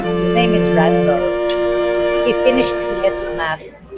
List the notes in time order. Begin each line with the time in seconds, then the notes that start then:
0.00 F3 F4 A4 D5
1.17 A#3 A#4